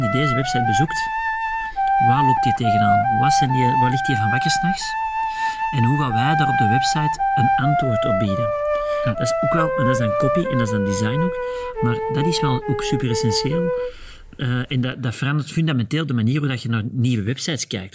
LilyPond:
\new Staff \with { instrumentName = "flute" } { \time 4/4 \tempo 4 = 138 e''4 fis''8 g''8 a''2 | g''4 a''8 g''8 f''4 g''4 | a''4 g''2 a''4~ | a''2 g''2 |
a''8 g''4 f''8 e''4 d''4~ | d''4 e''4 c''4 d''4 | c''8 b'2~ b'8 a'4~ | a'4 gis'4 a'4 b'4 | }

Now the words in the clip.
die deze website bezoekt. Waar loopt hij tegenaan? Wat, zijn die, wat ligt hij van wakker s'nachts? En hoe gaan wij daar op de website een antwoord op bieden? Ja. Dat is ook wel, dat is dan copy en dat is dan design ook, maar dat is wel ook super essentieel. Uh, en dat, dat verandert fundamenteel de manier hoe dat je naar nieuwe websites kijkt.